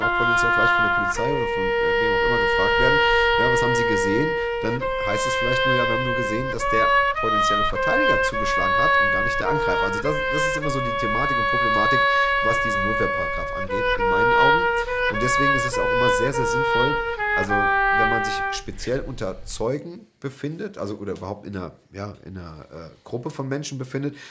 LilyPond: \new Staff \with { instrumentName = "oboe" } { \time 4/4 \tempo 4 = 103 f'2 ais'2~ | ais'1~ | ais'16 c''2. cis''8.~ | cis''16 dis''4 c''4 cis''4.~ cis''16~ |
cis''16 ais'4 c''4 cis''4.~ cis''16~ | cis''2.~ cis''8 b'8 | ais'4. b'8 cis''4 b'4 | ais'4. gis'8 g'2 | }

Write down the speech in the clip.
auch potenziell vielleicht von der Polizei oder von äh, wem auch immer gefragt werden, ja, was haben sie gesehen, dann heißt es vielleicht nur, ja, wir haben nur gesehen, dass der potenzielle Verteidiger zugeschlagen hat und gar nicht der Angreifer. Also das, das ist immer so die Thematik und Problematik, was diesen Notwehrparagraf angeht, in meinen Augen. Und deswegen ist es auch immer sehr, sehr sinnvoll, also wenn man sich speziell unter Zeugen befindet, also oder überhaupt in einer, ja, in einer äh, Gruppe von Menschen befindet,